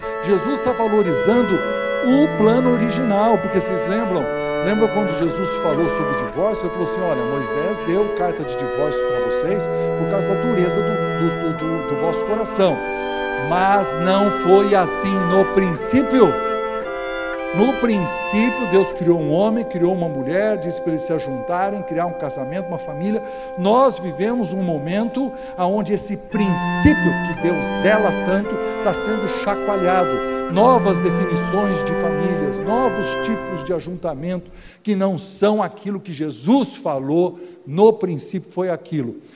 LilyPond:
<<
  \new Staff \with { instrumentName = "oboe" } { \time 4/4 \tempo 4 = 57 e''1 | fis''4 e''8 d''8 cis''2 | dis''4 e''2. | g''4 e''4 d''4 e''4 |
f''8 g''8 a''4 g''2~ | g''1~ | g''4 a''4 g''4 f''4 | e''4 d''2 c''4 | }
  \new Staff \with { instrumentName = "horn" } { \time 4/4 cis''4 b'8 cis''8 d''4 cis''4 | d''8 cis''8 b'4 a'4. gis'8 | fis'4 gis'2 a'4 | g'2. c''4~ |
c''1~ | c''1~ | c''2 b'4 a'4 | g'4 a'4 g'2 | }
  \new Staff \with { instrumentName = "trombone" } { \time 4/4 a'4 b'4 a'8 gis'8 a'4~ | a'4 e'2. | b2. c'4 | d'4 c'4 d'4 a'4 |
g'4 f'4 e'2~ | e'1~ | e'4 f'8 e'8 d'4 c'4~ | c'4. b16 a16 b4 e'4 | }
  \new Staff \with { instrumentName = "cello" } { \time 4/4 a4 gis4 e4 a4 | d4 gis4 a2 | b4 e2 a4 | b4 c'4 b4 a4 |
e'4 f'4 c'2~ | c'1~ | c'4 f4 g4 a8 b8 | c'4 f4 g4 c4 | }
>>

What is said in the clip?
Jesus está valorizando o plano original, porque vocês lembram? Lembram quando Jesus falou sobre o divórcio? Ele falou assim: olha, Moisés deu carta de divórcio para vocês por causa da dureza do, do, do, do vosso coração. Mas não foi assim no princípio. No princípio, Deus criou um homem, criou uma mulher, disse para eles se ajuntarem, criar um casamento, uma família. Nós vivemos um momento onde esse princípio que Deus zela tanto está sendo chacoalhado. Novas definições de famílias, novos tipos de ajuntamento que não são aquilo que Jesus falou no princípio foi aquilo.